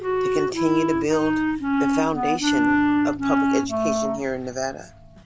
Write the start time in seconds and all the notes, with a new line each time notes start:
0.00 F#4
0.53 E4
1.05 D#4
1.58 C#4
2.12 B3
2.39 D4
3.16 C#4
3.67 A3